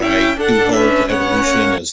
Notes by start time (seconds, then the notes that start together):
0.00 C#4 E4 E5 G5
0.36 D4 A4 F#5
0.72 C#4 B4 E5
1.07 B3 C#4 C#5 F#5
1.44 A#3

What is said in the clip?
I do hold to evolution as